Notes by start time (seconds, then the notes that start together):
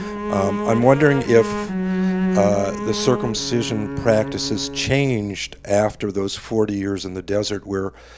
0.00 G#3
0.82 A#3
1.25 G#3
1.67 F#3
2.54 G#3
3.35 C#3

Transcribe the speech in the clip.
Um, I'm wondering if uh, the circumcision practices changed after those 40 years in the desert, where